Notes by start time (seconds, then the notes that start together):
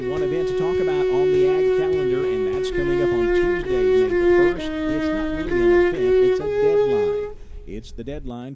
0.00 F#4
2.72 F4
3.64 F#4
4.09 F4
4.57 D#4
5.49 F4
5.95 F#4
6.39 G#4